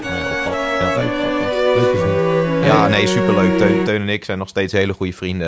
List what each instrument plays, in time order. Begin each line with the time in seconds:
0.00 cello A#3, viola C#4, violin C#5 F#5
0.52 violin E5
0.98 cello B3, viola D4, violin D5
1.46 viola F#4, violin B4
1.96 cello E3, viola G4, violin C#5
2.45 viola C#4
2.90 cello F#3, viola F#4, violin A#4
3.39 viola E4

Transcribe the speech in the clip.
nou ja, op pad. Ja. Leuk, Grappig. leuke vent. Ja, nee, superleuk. Teun, Teun en ik zijn nog steeds hele goede vrienden.